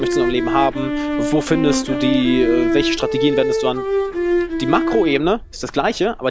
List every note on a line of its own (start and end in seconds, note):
0.00 0.34 F4
0.34 0.72 E4
0.73 1.47 D4
1.47 1.84 C4
1.86 2.24 D4
2.24 2.98 E4
2.98 3.73 A4
3.74 4.11 G4
4.13 4.49 F4
4.49 5.24 E4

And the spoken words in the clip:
möchtest du im Leben haben, wo findest du die, äh, welche Strategien wendest du an. Die Makroebene ist das gleiche, aber